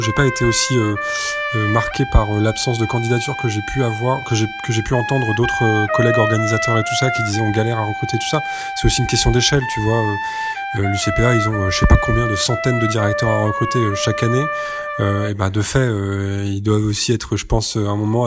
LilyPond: \new Staff \with { instrumentName = "trumpet" } { \time 4/4 \tempo 4 = 125 c''2 d''2 | g''1~ | g''2~ g''16 gis''4 g''8.~ | g''16 dis''4 e''4 f''4 g''8.~ |
g''1 | a''2 g''8 f''8 e''4 | d''2 e''4 d''4 | cis''4 d''2. | }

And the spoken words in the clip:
J'ai pas été aussi euh, euh, marqué par l'absence de candidature que j'ai pu avoir, que j'ai que j'ai pu entendre d'autres collègues organisateurs et tout ça qui disaient on galère à recruter tout ça. C'est aussi une question d'échelle, tu vois. Euh, L'UCPA, ils ont je sais pas combien de centaines de directeurs à recruter chaque année. Euh, et ben de fait, euh, ils doivent aussi être, je pense, à un moment